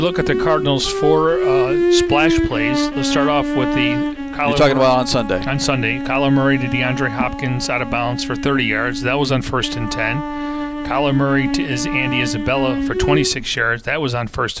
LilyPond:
\new Staff \with { instrumentName = "viola" } { \time 4/4 \tempo 4 = 144 fis'2 g'4 fis'4 | f'4 e'4 d'4 cis'4 | d'2 cis'2~ | cis'1~ |
cis'1~ | cis'2. d'4~ | d'2. cis'4 | d'2 cis'4 fis'4 | }